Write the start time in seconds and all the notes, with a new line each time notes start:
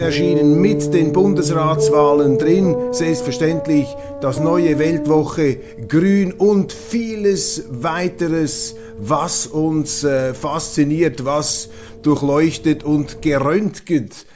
0.00 D3
1.74 A3
2.61 B3
3.48 C#4
4.35 D4
5.21 A3